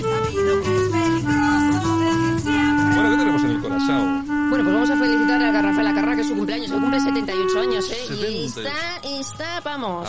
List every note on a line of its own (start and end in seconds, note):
0.00 0.30 A4
0.33 0.62 G4
0.62 0.89 F#4
0.89 1.19 E4
1.21 1.80 D4
1.80 2.40 E4
2.42 3.63 D4
3.63 4.24 C#4
4.25 6.66 D4
6.66 7.26 C#4
7.27 7.88 F#4